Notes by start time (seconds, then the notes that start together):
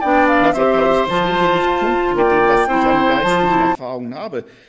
0.00 B3 D4 D5 G5
0.27 F5
0.52 C4 G4 C5 E5
1.08 F3 F4 A5
1.61 F4
2.15 A#3 D5 G5
2.66 C4 E4 C5
3.23 F3 F4 A5
3.47 E4